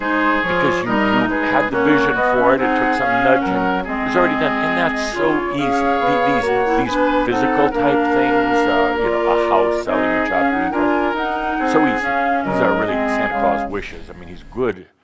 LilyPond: <<
  \new Staff \with { instrumentName = "flute" } { \time 4/4 \tempo 4 = 140 c''4 cis''4 dis''4 b'4 | cis''4 dis''8 e''8 fis''4 f''4 | fis''4 dis''2. | cis''4 f''2 fis''4 |
gis''4 fis''4 f''2~ | f''4 d''2 dis''4 | f''8 fis''8 gis''4 fis''2 | f''4 dis''2 f''4 | }
  \new Staff \with { instrumentName = "oboe" } { \time 4/4 gis'2 ais'4 gis'4 | fis'2 gis'2 | ais'4 gis'2.~ | gis'4 cis''2. |
b'4 a'4 ais'2~ | ais'2. gis'4~ | gis'4 ais'2 gis'4~ | gis'4 ais'4 gis'2 | }
  \new Staff \with { instrumentName = "clarinet" } { \time 4/4 dis'4 f'4 dis'2 | cis'4 b8 cis'8 dis'4 cis'4~ | cis'4 c'2. | f'4 gis'2 fis'8 e'8 |
d'4 dis'4 d'2~ | d'4 f'2 dis'4 | cis'8 dis'8 f'4 dis'2 | cis'2 c'4 gis4 | }
  \new Staff \with { instrumentName = "bassoon" } { \time 4/4 gis4 f4 g4 gis4 | ais4 b4 c'4 cis'4 | fis4 gis2. | cis4 cis'4 b4 ais4 |
b4 c'4 ais2~ | ais2. c'4 | cis'4 d'4 dis'4 c'4 | cis'4 fis4 gis4 cis4 | }
>>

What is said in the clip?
because you, you had the vision for it. It took some nudging, but it's already done. And that's so easy. The, these, these physical type things, uh, you know, a house, selling a job, green card, so easy. These are really Santa Claus wishes. I mean, he's good.